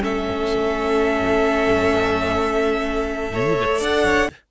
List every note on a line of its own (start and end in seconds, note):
0.00 3.80 A3
0.00 3.29 C#4
0.00 3.32 A4
0.00 3.81 E5
3.32 4.29 A4
3.32 3.80 C#5
3.80 4.29 D4
3.80 4.03 D5
3.80 4.29 F#5
4.03 4.28 C#5